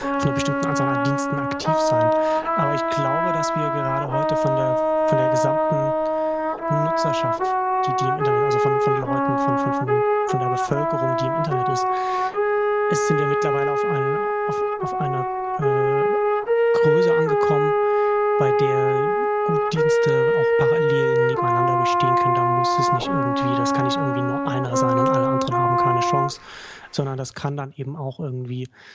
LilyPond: \new Staff \with { instrumentName = "trombone" } { \time 4/4 \tempo 4 = 73 cis'2 dis'4 e'4~ | e'4 dis'2. | e'4 fis'4 gis'4 cis'4 | gis'8 fis'8 e'4 fis'4 gis'4~ |
gis'2 fis'4 gis'4 | ais'4 gis'2. | ais'2 f'2 | cis'2 c'4 f'4 | }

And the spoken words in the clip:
auf einer bestimmten Anzahl an Diensten aktiv sein. Aber ich glaube, dass wir gerade heute von der, von der gesamten Nutzerschaft, die, die im Internet, also von, von Leuten, von, von, von, von der Bevölkerung, die im Internet ist, es sind wir mittlerweile auf eine, auf, auf einer äh, Größe angekommen, bei der gut Dienste auch parallel nebeneinander bestehen können. Da muss es nicht irgendwie, das kann nicht irgendwie nur einer sein und alle anderen haben keine Chance, sondern das kann dann eben auch irgendwie